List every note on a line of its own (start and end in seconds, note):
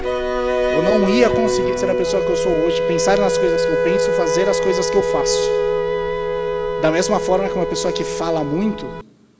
0.00 1.02 B3
0.00 2.00 F#4
0.00 9.01 B4
0.00 1.52 D#5
1.04 2.03 B2
1.52 9.01 E5
2.03 9.01 E3
2.03 9.01 G#4